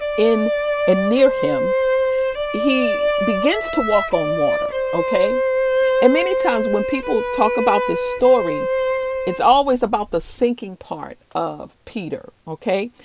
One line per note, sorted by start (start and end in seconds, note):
0.00 1.17 D5
1.17 2.35 C5
2.35 3.52 D5
3.52 4.11 E5
4.12 4.71 D5
4.71 7.02 C5
7.02 8.20 B4
8.23 9.41 C5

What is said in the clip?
in and near him, he begins to walk on water, okay? And many times when people talk about this story, it's always about the sinking part of Peter, okay?